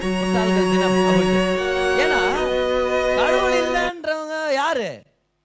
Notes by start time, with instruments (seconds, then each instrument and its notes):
0.00 cello F#3, viola F#4, violin C#5 A#5
1.56 cello A#3, violin F#5
2.34 cello B3, violin B4 D#5